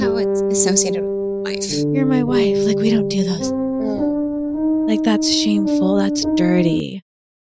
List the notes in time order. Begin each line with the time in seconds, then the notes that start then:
0.00 G3
1.69 D3
2.26 G3
3.39 C4
3.97 D4
4.53 D#4
5.64 D4
6.23 D#4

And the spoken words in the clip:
how it's associated with wife. you're my wife. Like, we don't do those. Mm. Like, that's shameful. That's dirty.